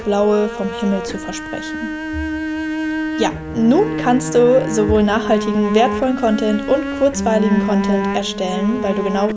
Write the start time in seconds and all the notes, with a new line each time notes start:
0.00 A#3
1.12 D#4
3.31 D#3
4.96 G#3
6.03 C#4
7.14 G3
8.19 G#3